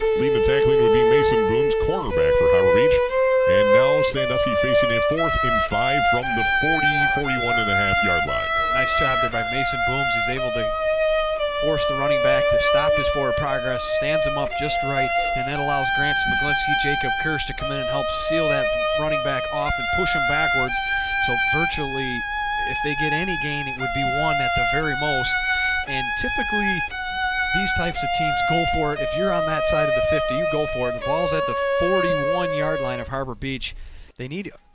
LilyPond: \new Staff \with { instrumentName = "violin" } { \time 4/4 \tempo 4 = 58 a'2 b'4 c''4 | d''4 e''8 f''8 g''4 f''4 | e''4 f''4 dis''4 d''4~ | d''4 dis''4 f''4 g''4~ |
g''4 dis''2 f''4 | g''4 gis''2 f''4 | fis''4 gis''4 fis''4 f''4 | dis''2 cis''2 | }